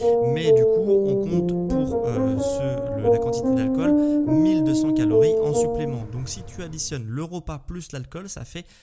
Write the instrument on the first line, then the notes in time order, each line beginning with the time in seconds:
tuba
0.00 A#3
0.43 A3
0.85 G3
1.31 F3
1.69 C4
1.91 A#3
2.15 C4
2.36 C#4
3.03 A#3
3.43 C4
3.82 D4
4.27 D#4
5.10 A3
5.53 A#3